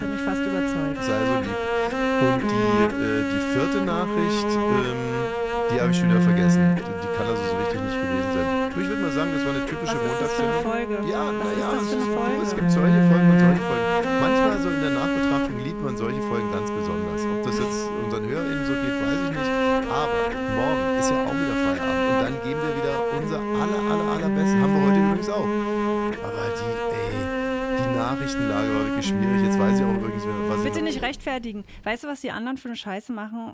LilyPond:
\new Staff \with { instrumentName = "cello" } { \time 4/4 \tempo 4 = 62 cis'4 c'8 ais8 c'8 gis8 cis'4 | gis4 ais4 f4 ais4 | c'4 cis'4 ais4 gis4~ | gis4 f4 ais8 c'8 cis'4 |
gis2. cis'4 | c'8 ais8 c'4 cis'8 c'8 ais4 | gis4 g4 gis4 ais4 | c'4 cis'4 g4 gis4 | }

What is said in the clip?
hat mich fast überzeugt. sei so lieb. Und die, äh, die vierte Nachricht, ähm, die habe ich schon wieder vergessen. Die kann also so wichtig nicht gewesen sein. Du, ich würde mal sagen, das war eine typische Was ist das für eine Montagssendung. Folge? Ja, Was naja, ist das für eine Folge? Du, es gibt solche Folgen und solche Folgen. Manchmal so in der Nachbetrachtung liebt man solche Folgen ganz besonders. Ob das jetzt unseren HörerInnen so geht, weiß ich nicht. Aber morgen ist ja auch wieder Feierabend und dann geben wir wieder unser aller, aller, allerbestes. Haben wir heute übrigens auch. Aber die, ey, die Nachrichtenlage war wirklich schwierig. Jetzt weiß ich auch übrigens, was ich Bitte nicht rechtfertigen. Weißt du, was die anderen für eine Scheiße machen?